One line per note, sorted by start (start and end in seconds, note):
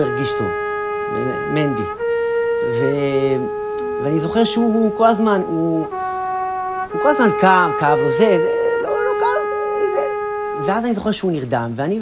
0.00 1.97 G#4
1.97 2.95 A#4
2.95 5.90 G#4
5.90 6.89 F#4
6.89 7.86 G#4
7.86 8.84 A#4
8.86 10.82 G#4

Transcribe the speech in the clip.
הרגיש טוב, מנדי. ואני זוכר שהוא הוא כל הזמן, הוא, הוא כל הזמן קם, כאב לו זה, זה, לא, לא כאב, זה. ואז אני זוכר שהוא נרדם, ואני